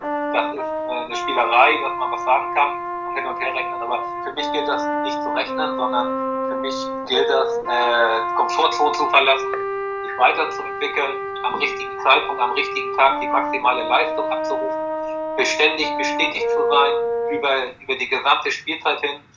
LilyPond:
\new Staff \with { instrumentName = "trombone" } { \time 4/4 \tempo 4 = 110 d'4 dis'4 f'2~ | f'1 | d'2 c'2~ | c'4 ais4 f'2~ |
f'4 g'2.~ | g'1 | d'4 dis'2.~ | dis'4 d'4 ais2 | }